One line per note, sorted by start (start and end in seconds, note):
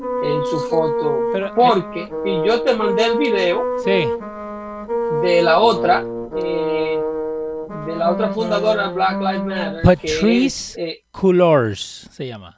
0.00 0.68 B3
0.68 1.38 A#3
1.38 2.08 G#3
2.09 2.78 D#3
2.79 3.49 A#3
3.49 3.82 B3
3.82 4.17 A#3
4.19 4.87 G#3
4.87 5.57 A#3
5.57 6.27 A#2
6.30 7.67 D#3
7.67 8.02 G#3
8.02 8.37 G3
8.37 9.06 F3
9.07 9.76 G3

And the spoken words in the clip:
en su foto. Pero, eh, Porque, y yo te mandé el video Sí. de la otra, eh, de la otra fundadora Black Lives Matter. Patrice que eh, Coulors se llama.